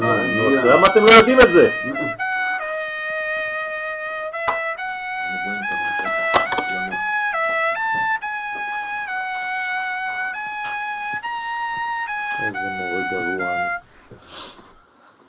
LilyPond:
\new Staff \with { instrumentName = "trumpet" } { \time 4/4 \tempo 4 = 139 dis''4. e''8 fis''4 dis''4~ | dis''8 e''8 fis''4 dis''2~ | dis''2 e''4 fis''4~ | fis''4 gis''4 e''4 fis''4 |
gis''4 e''4 a''4 gis''4~ | gis''4 fis''2. | gis''2 ais''2 | gis''4 fis''2 f''4 | }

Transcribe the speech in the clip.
מה, אז למה אתם לא יודעים את זה? אנחנו בונים את המערכות יום יום. איזה מורה גרוע אני.